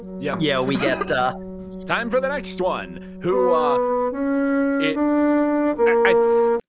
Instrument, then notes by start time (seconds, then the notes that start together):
bassoon
0.00 F#3
3.29 B3
4.11 C#4
4.94 D4
5.77 A#3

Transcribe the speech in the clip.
yeah. Yeah, we get. uh Time for the next one. Who uh it I, I th-